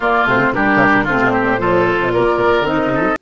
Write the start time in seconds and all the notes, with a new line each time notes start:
0.00 A#3 F4 D5
0.24 A3 C4 C5
0.53 G3 D4 G4 A#4
1.04 A3 C4 F4 C5
1.33 G4
1.58 F3 F4 A4
2.12 A#3 A#4 D5
2.63 C4 D#4 D#5
2.94 A4